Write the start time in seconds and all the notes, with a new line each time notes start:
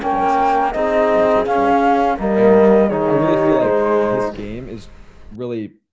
0.00 A#3 C#4 A#4 G5
0.71 C4 D#4 G#4 D#5
1.45 C#4 F5
2.17 G3 A#3 A#4 D#5
2.86 D#3 D#4 G#4 C#5
3.26 G4
3.61 G#3 G#4 C5